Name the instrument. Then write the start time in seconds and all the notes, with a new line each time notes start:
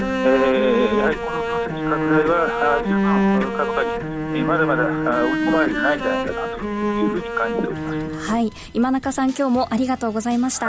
cello
0.00 C4
0.55 G#3
1.13 A#3
1.69 D#3
2.28 A#3
2.84 G3
3.43 A#3
4.01 D#3
5.12 D#4
5.71 D4
5.98 C4
6.28 A#3
6.60 G#3
7.16 A#3
7.69 D#3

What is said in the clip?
えー、やはりこの業績拡大は十分株価にまだまだ織り込まれてないんじゃないかなというふうに感じております。はい、今中さん今日もありがとうございました。